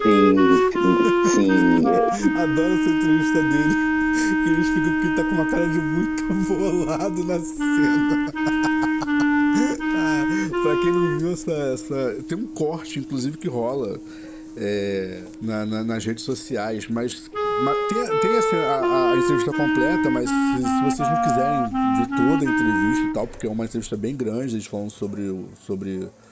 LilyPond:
\new Staff \with { instrumentName = "clarinet" } { \time 4/4 \tempo 4 = 83 gis'8 fis'8 f'4 dis'8 ais8 dis'4~ | dis'1~ | dis'2~ dis'8 d'4 dis'8~ | dis'8 d'4 dis'4 f'4 dis'8~ |
dis'1~ | dis'1 | gis'4 a'4 f'4 dis'4 | cis'8 c'8 ais4 c'8 cis'8 dis'4 | }